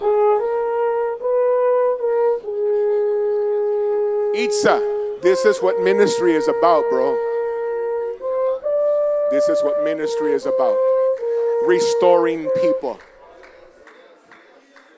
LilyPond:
\new Staff \with { instrumentName = "horn" } { \time 4/4 \tempo 4 = 150 gis'4 ais'2 b'4~ | b'4 ais'4 gis'2~ | gis'1~ | gis'4 c''4 ais'2~ |
ais'1~ | ais'8 c''4 d''2~ d''8~ | d''4 ais'4 c''2 | ais'2. c''4 | }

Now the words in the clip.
Itza, this is what ministry is about, bro. This is what ministry is about restoring people.